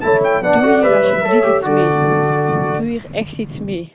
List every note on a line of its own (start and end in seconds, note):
0.00 0.40 A3
0.00 0.43 E4
0.00 0.43 C#5
0.00 0.20 A5
0.23 0.43 G5
0.40 0.61 B3
0.40 0.62 D4
0.40 1.03 D5
0.40 0.83 F#5
0.62 0.83 A3
0.62 0.82 F#4
0.82 1.23 G3
0.82 1.23 B4
0.82 1.64 E5
1.03 1.10 C#5
1.10 1.20 B4
1.23 1.63 A3
1.23 1.43 A4
1.23 1.64 C#5
1.43 1.62 G4
1.62 2.86 D3
1.62 2.84 F#4
1.62 2.87 A4
1.62 2.86 D5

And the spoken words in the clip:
doe hier alsjeblieft iets mee. Doe hier echt iets mee.